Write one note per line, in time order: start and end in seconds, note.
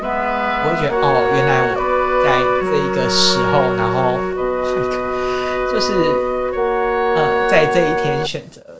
0.00 0.87 G#3
0.00 0.89 B3
0.00 0.89 B4
0.00 0.89 E5
0.88 1.75 A#3
0.88 8.26 F#4
0.88 1.77 C#5
0.88 1.75 F#5
1.75 2.60 B3
1.75 2.64 B4
1.75 2.60 D5
2.60 4.34 F#3
2.60 4.35 A#4
2.60 4.34 C#5
4.35 5.68 B2
4.35 6.51 B4
4.35 6.52 D#5
5.68 6.54 B3
6.51 8.26 A#3
6.51 8.25 C#5
6.51 8.26 F#5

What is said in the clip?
我会觉得哦，原来我在这一个时候，然后 Oh my God，就是呃，在这一天选择